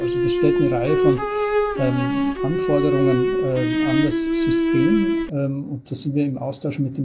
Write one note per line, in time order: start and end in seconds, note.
0.00 0.85 F4
0.85 1.14 F#4
1.17 1.75 G#4
1.75 2.34 C#4
2.35 3.52 F#4
3.56 4.10 D#4
4.10 5.27 E4